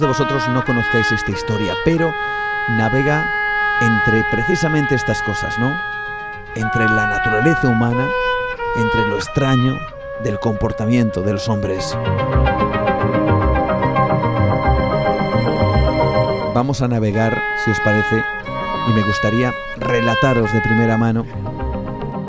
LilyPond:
\new Staff \with { instrumentName = "oboe" } { \time 4/4 \tempo 4 = 91 dis'4 gis'4 ais'4 gis'4~ | gis'1~ | gis'2 fis'2 | b'4 ais'4 dis''4 cis''4~ |
cis''1~ | cis''1~ | cis''2 gis'2 | cis''2 c''4 gis'4 | }